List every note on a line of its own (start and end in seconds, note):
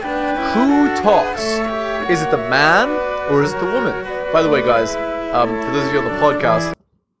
0.00 0.34 B3
0.00 0.36 D4
0.00 0.67 B4
0.00 0.67 G5
0.34 0.68 C#4
0.34 0.70 E4
0.67 1.35 D4
0.67 1.04 F#4
0.67 1.01 A4
0.67 1.35 F#5
1.04 1.33 G#4
1.04 1.36 B4
1.33 2.04 A3
1.33 1.67 A4
1.33 2.71 C#5
1.33 2.03 E5
1.68 2.01 G4
2.03 2.71 A#3
2.03 4.73 F#4
2.03 2.36 F#5
2.36 2.69 E5
2.69 3.38 B3
2.69 3.38 B4
2.69 3.37 D5
3.38 4.05 F#3
3.38 4.04 A#4
3.38 4.06 C#5
4.04 4.39 B3
4.04 5.39 B4
4.04 4.74 D5
4.44 4.76 A3
4.74 5.39 G#3
4.74 6.06 E4
4.74 5.40 E5
5.39 5.73 A3
5.39 6.41 A4
5.39 6.07 C#5
5.73 6.06 C#4
6.06 6.42 F#3
6.06 6.40 D4
6.06 6.74 D5
6.40 6.74 E3
6.40 6.74 E4
6.40 6.74 G#4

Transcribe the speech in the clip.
Who talks? Is it the man or is it the woman? By the way, guys, um, for those of you on the podcast,